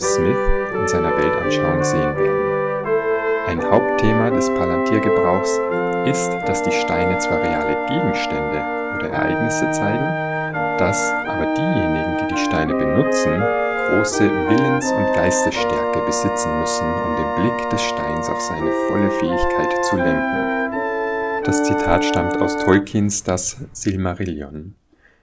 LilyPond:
<<
  \new Staff \with { instrumentName = "trumpet" } { \time 4/4 \tempo 4 = 84 d''1 | c''4 d''4 e''2 | f''1~ | f''8. g''2 f''4 g''16~ |
g''4.~ g''16 dis''4 f''4 g''16~ | g''8. a''4 ais''2~ ais''16~ | ais''2. a''4 | g''4 a''4 fis''2 | }
  \new Staff \with { instrumentName = "horn" } { \time 4/4 b'4 a'8 b'8 c''4 b'4 | a'4 g'2 a'4~ | a'4 ais'2.~ | ais'1~ |
ais'4.~ ais'16 c''4 d''8 c''8 ais'16~ | ais'8. c''4 d''2~ d''16~ | d''2 c''2~ | c''8 ais'8 a'2. | }
  \new Staff \with { instrumentName = "trombone" } { \time 4/4 g'4 a'4 g'8 fis'8 g'4 | e'4 d'4 c'2~ | c'4 d'2.~ | d'8. dis'2 d'4 dis'16~ |
dis'4~ dis'16 f'8 g'8 gis'4. g'16~ | g'16 f'8 dis'4 f'2~ f'16~ | f'2 g'4 f'4 | e'2 d'2 | }
  \new Staff \with { instrumentName = "tuba" } { \time 4/4 g4 fis4 d4 g4 | a4 b4 c'4 a4 | f4 ais2.~ | ais8. dis2 ais4 dis'16~ |
dis'4~ dis'16 d'8 c'4 ais4 dis'16~ | dis'16 d'8 c'4 ais2~ ais16~ | ais2 e'4 f'4 | c'4 cis'4 d'2 | }
>>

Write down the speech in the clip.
Smith und seiner Weltanschauung sehen werden. Ein Hauptthema des Palantirgebrauchs ist, dass die Steine zwar reale Gegenstände oder Ereignisse zeigen, dass aber diejenigen, die die Steine benutzen, große Willens- und Geistesstärke besitzen müssen, um den Blick des Steins auf seine volle Fähigkeit zu lenken. Das Zitat stammt aus Tolkiens Das Silmarillion.